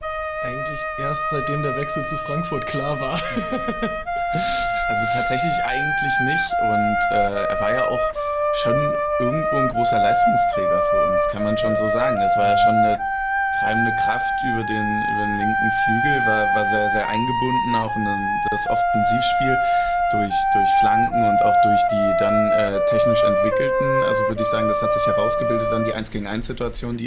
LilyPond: \new Staff \with { instrumentName = "flute" } { \time 4/4 \tempo 4 = 74 dis''1~ | dis''4 f''2 g''4 | f''4 dis''4 d''4. dis''8 | f''4 d''4 dis''4 f''4 |
g''2 gis''4 g''4~ | g''4 ais''4 gis''4 f''4~ | f''4 g''4 f''4 e''4 | d''4 c''4 d''2 | }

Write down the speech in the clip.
Eigentlich erst seitdem der Wechsel zu Frankfurt klar war. also tatsächlich eigentlich nicht. Und äh, er war ja auch schon irgendwo ein großer Leistungsträger für uns, kann man schon ja. so sagen. Es war ja schon eine treibende Kraft über den, über den linken Flügel, war, war sehr, sehr eingebunden auch in das Offensivspiel durch, durch Flanken und auch durch die dann äh, technisch entwickelten. Also würde ich sagen, das hat sich herausgebildet, dann die 1 gegen 1 Situationen, die